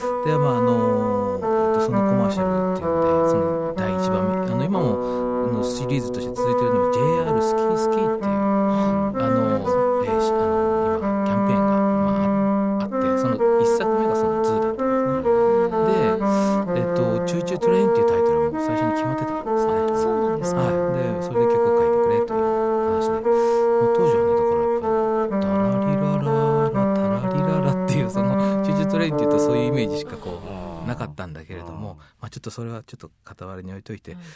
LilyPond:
\new Staff \with { instrumentName = "bassoon" } { \time 4/4 \tempo 4 = 64 b4. a8 g8 fis8 e4 | fis4 b,4.~ b,16 b4 a16~ | a8. g4 c'8 b8 a4 g16~ | g4.~ g16 c'8 ais8 a4 c'16~ |
c'16 ais8 a8 g8 f4 ais4 dis'16~ | dis'8. a4 f4 ais4 a16~ | a8. ais4.~ ais16 a8 g4 | a8 g8 fis4 g4 d4 | }